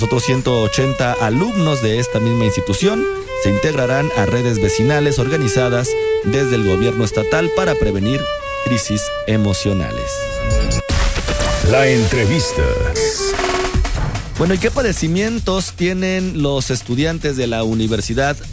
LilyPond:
\new Staff \with { instrumentName = "violin" } { \time 4/4 \tempo 4 = 139 ais'8 b'8 cis''4. b'8 ais'8 cis''8~ | cis''8 b'2 g'4 c''8~ | c''8 b'2 a'4. | g'4. a'4 g'4.~ |
g'8 a'2 d''4 cis''8~ | cis''8 d''4 cis''2~ cis''8~ | cis''2 d''4 a'4 | b'2 a'8 g'8 fis'4 | }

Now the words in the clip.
Otros 180 alumnos de esta misma institución se integrarán a redes vecinales organizadas desde el gobierno estatal para prevenir crisis emocionales. La entrevista. Bueno, ¿y qué padecimientos tienen los estudiantes de la Universidad